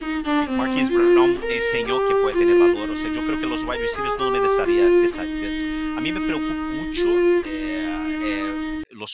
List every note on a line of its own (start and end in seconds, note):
0.01 0.24 D#4
0.24 0.46 D4
0.46 0.89 C4
0.89 1.36 F4
1.41 1.85 A#4
1.85 2.32 G4
2.34 2.75 F4
2.75 3.68 D#4
3.73 3.95 A#4
3.95 4.18 G#4
4.18 4.64 G4
4.64 5.11 F4
5.14 6.96 D#4
6.96 7.42 F4
7.44 8.84 D#4